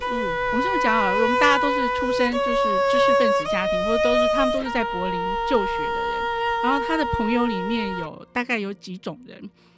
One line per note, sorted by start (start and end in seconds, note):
0.01 2.31 B4
2.32 3.45 C#5
3.45 4.60 D#5
4.64 8.07 A#4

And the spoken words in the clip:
嗯，我们这么讲好了，我们大家都是出身就是知识分子家庭，或者都是他们都是在柏林就学的人。然后他的朋友里面有大概有几种人，